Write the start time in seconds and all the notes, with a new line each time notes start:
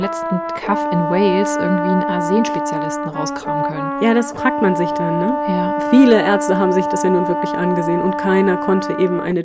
0.00 E4
0.65 D4
3.12 C#4
3.44 D4
3.73 C#4
4.36 D4